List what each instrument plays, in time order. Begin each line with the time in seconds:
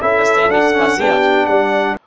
0.00 tuba C#4, trombone E4, horn A4, trumpet E5
0.48 tuba D4, trombone D4, trumpet F#5
0.73 trombone C#4
1.00 tuba B3, trombone D4, horn G4, trumpet G5
1.46 tuba G3, horn D5, trumpet F#5